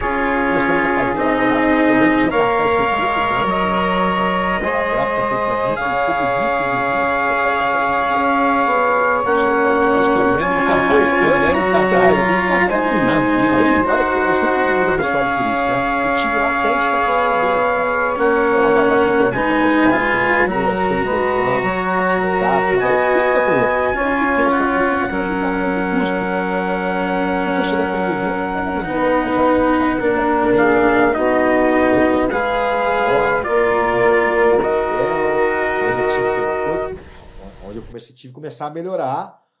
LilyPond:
<<
  \new Staff \with { instrumentName = "trumpet" } { \time 4/4 \tempo 4 = 52 cis''4 dis''4 f''4 dis''4~ | dis''4 f''2. | fis''4 gis''4 ais''4 gis''4 | fis''4 f''2~ f''8. fis''16~ |
fis''8. gis''4 ais''2 gis''16~ | gis''4~ gis''16 fis''2~ fis''8.~ | fis''2~ fis''8 f''8 dis''4 | f''4 d''4 dis''2 | }
  \new Staff \with { instrumentName = "saxophone" } { \time 4/4 gis'2 cis''2 | c''4 cis''2.~ | cis''2. c''4~ | c''4 cis''2.~ |
cis''8. b'4 ais'8 b'8 cis''8 ais'8 dis''16~ | dis''8. cis''4 ais'2~ ais'16~ | ais'4 b'4 ais'8 gis'8 fis'4 | b'4 ais'2. | }
  \new Staff \with { instrumentName = "cello" } { \time 4/4 f'4 dis'4 ais'2 | gis'1 | cis'4 f'4 fis'8 f'8 dis'4 | fis'4 gis'2~ gis'8. cis'16~ |
cis'8. dis'8 f'8 fis'2~ fis'16~ | fis'8. f'4 cis'2~ cis'16~ | cis'4 dis'4 d'4 dis'4 | gis'4 f'4 fis'2 | }
  \new Staff \with { instrumentName = "bassoon" } { \time 4/4 cis'4 c'4 ais8 gis8 fis4 | gis4 cis2 cis'8 b8 | ais4 cis'4 fis4 gis4 | dis'4 cis'4.~ cis'16 b4 ais16~ |
ais8. gis4 fis8 gis8 fis4 b16~ | b8. cis'4 fis2~ fis16~ | fis4 b4 ais4 b4 | gis4 ais4 dis2 | }
>>